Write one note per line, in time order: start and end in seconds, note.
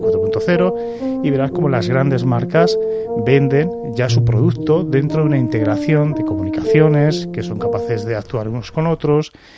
0.00 0.51 A3
0.51 0.99 A#3
0.99 1.50 C4
1.51 2.53 F3
2.54 3.05 A3
3.05 4.06 A#3
4.06 4.55 A#2
4.55 5.05 D#3
5.08 5.58 D#4
5.58 6.09 D4
6.10 6.61 D#4
6.64 7.07 A3
7.07 7.58 F3
7.59 8.10 A#3